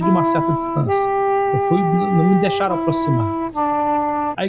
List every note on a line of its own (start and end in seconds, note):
0.00 0.85 E4
0.85 2.65 G4
2.65 3.50 E4
3.52 4.35 D4